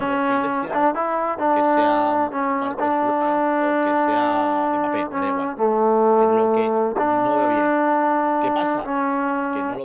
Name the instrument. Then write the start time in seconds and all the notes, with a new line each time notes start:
trombone
0.00 C#4
0.73 D4
0.94 E4
1.38 D4
2.31 C#4
2.79 D4
5.10 C#4
5.56 A3
6.97 D4
8.84 C#4